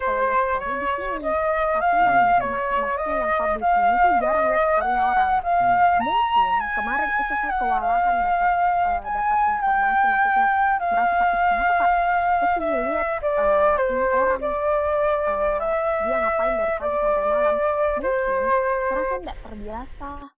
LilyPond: \new Staff \with { instrumentName = "flute" } { \time 4/4 \tempo 4 = 100 c''4 cis''4 dis''4 f''4 | cis''4 dis''4 f''4 dis''4 | fis''4 f''4 ais''4 gis''4~ | gis''8 fis''8 f''2 gis''4 |
g''2 f''2~ | f''4 e''4 d''4 c''4 | d''2 e''2 | d''2 c''2 | }